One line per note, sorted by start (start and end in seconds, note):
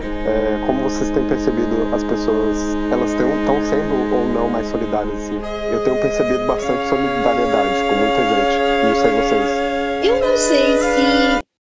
0.00 6.62 G#3
0.00 5.40 D#4
0.00 6.58 C5
0.00 5.42 G#5
5.41 11.41 G#4
5.41 6.62 D#5
6.58 10.22 C#4
6.58 10.18 C#5
6.58 10.21 F5
10.21 11.41 D4
10.21 11.41 B4
10.21 10.80 D#5
10.80 11.40 F5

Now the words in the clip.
É, como vocês têm percebido as pessoas, elas estão sendo ou não mais solidárias, assim? Eu tenho percebido bastante solidariedade com muita gente. Não sei vocês. Eu não sei se